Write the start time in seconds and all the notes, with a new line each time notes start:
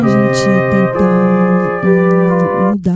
0.00 C3 G4 C5 D#5
0.93 F3 G#4 D5
1.82 G3 G4 B4
2.29 F4